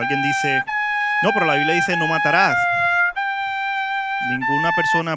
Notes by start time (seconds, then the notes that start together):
0.00 G5
0.66 G#5
1.27 G5
1.90 G#5
2.49 F5
3.15 G5
4.40 A5